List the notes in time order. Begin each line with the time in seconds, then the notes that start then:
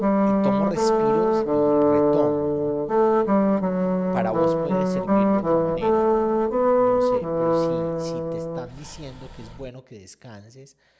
0.00 G3
0.74 A3
1.45 D3
2.88 A3
3.26 G3
3.60 F#3
4.31 E3
4.68 F#3
5.06 G3
5.42 E3
5.80 A3
6.50 B3
7.20 E3